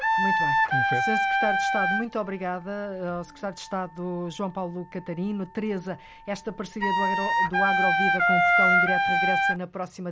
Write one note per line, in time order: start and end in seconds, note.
0.00 0.68 A5
0.69 2.05 G5
2.05 6.80 A5
6.80 7.48 A#5
7.52 8.19 G5
8.19 8.86 F5
8.86 9.55 G5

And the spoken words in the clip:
Muito bem. Confesso. Sr. Secretário de Estado, muito obrigada. Ao Secretário de Estado João Paulo Catarino. Teresa, esta parceria do, Agro, do Agrovida com o Portugal em Direto regressa na próxima